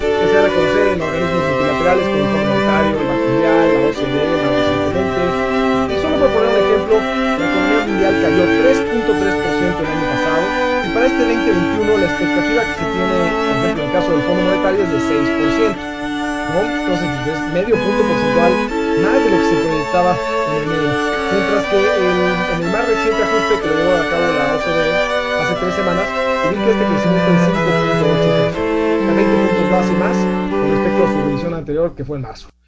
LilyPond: <<
  \new Staff \with { instrumentName = "violin" } { \time 4/4 \tempo 4 = 61 d''4 e''4 d''4 c''4 | d''4 e''4 d''4 e''8 f''8 | g''4 fis''4 g''2 | fis''4 e''4 d''4 e''4 |
fis''2 gis''4 a''4~ | a''4 fis''4 g''4 a''8 b''8 | fis''4 g''8 fis''8 e''4 d''4 | e''8 d''8 c''2 b'4 | }
  \new Staff \with { instrumentName = "violin" } { \time 4/4 a'8 b'8 c''4. b'8 a'4 | g'1 | a'2 b'4 a'4~ | a'1~ |
a'2 b'4 a'4 | cis''4 d''2 e''4 | d''2~ d''8 c''8 b'4~ | b'4 a'2 g'4 | }
  \new Staff \with { instrumentName = "viola" } { \time 4/4 fis'4 g'2 e'4 | d'4 c'4 g4 c'8 d'8 | e'4 d'2 e'4 | d'4 cis'4 d'4 e'4 |
d'2 b4 e'4 | a'2 b'4 a'4~ | a'4 g'2. | gis'4 e'4 d'2 | }
  \new Staff \with { instrumentName = "cello" } { \time 4/4 d'4 c'4 g4 a4 | b4 c'4 b4 c'4 | cis'4 d'4 b4 cis'4 | d'4 a4 b4 cis'4 |
d'2 gis4 cis'4 | a4 d'8 cis'8 b4 cis'4 | d'8 c'8 b4 c'4 g8 f8 | e4 a8 g8 fis4 g4 | }
>>